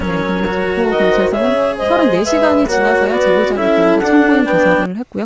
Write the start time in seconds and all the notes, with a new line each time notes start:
0.00 F#3 C#4 A#4 C#5
0.47 F#4
0.90 D#3 D#5
1.10 C5
1.31 C#3 G#4 C#5 E5
1.76 G#3 C5 D#5
2.23 B4 E5
2.66 A#3 F#4 C#5 F#5
3.10 B3 B4 D5
3.55 C#4 E4 A4 E5
3.99 D4 F#5
4.44 B3 B4 G5